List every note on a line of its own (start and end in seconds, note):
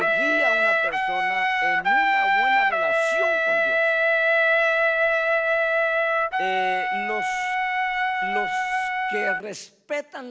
0.00 0.90 E5
0.92 1.81 F#5
1.84 2.71 G5
2.71 6.29 E5
6.31 9.40 F#5